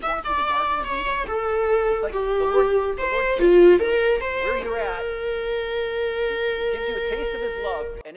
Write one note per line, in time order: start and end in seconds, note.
0.02 0.23 E5
0.23 0.84 D5
0.84 1.26 C#5
1.27 2.11 A4
2.12 2.97 G4
2.97 3.39 C5
3.39 3.79 F4
3.79 4.20 A#4
4.20 4.62 C5
4.65 8.01 A#4